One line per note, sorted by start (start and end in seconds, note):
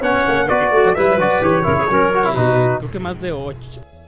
0.00 0.24 B3
0.00 0.49 C#4
0.00 0.47 C#5
0.00 0.48 F#5
0.28 0.50 A#3
0.47 0.71 B3
0.47 0.96 F#4
0.47 0.70 B4
0.47 0.94 D5
0.71 0.94 A3
0.71 0.95 F#4
0.94 1.15 G3
0.94 1.19 E4
0.94 1.64 B4
0.94 1.18 E5
1.15 1.39 F#3
1.15 1.41 F#4
1.15 1.43 D5
1.41 1.65 E3
1.41 1.63 G4
1.41 2.34 C#5
1.63 1.90 C#3
1.63 1.87 E4
1.63 1.76 A#4
1.76 1.88 G#4
1.89 2.36 F#3
1.89 2.13 C#4
1.89 2.33 A#4
2.14 2.24 F#4
2.24 2.36 E4
2.33 2.83 B2
2.33 2.83 D#4
2.33 2.80 F#4
2.33 2.81 B4